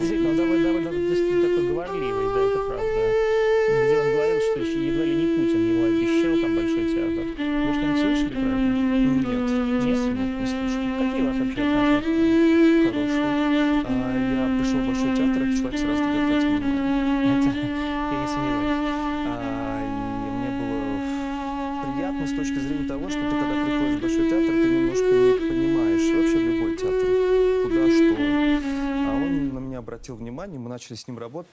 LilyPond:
\new Staff \with { instrumentName = "viola" } { \time 4/4 \tempo 4 = 65 e'4 f'4 g'4 a'4~ | a'4 e'2. | d'4 c'4 b4 c'4~ | c'8 d'8 e'4 d'4 c'4~ |
c'4 d'4 cis'4 d'4~ | d'4 cis'2.~ | cis'4 d'4 e'4 fis'8 e'8~ | e'4 fis'4 e'8 d'8 cis'4 | }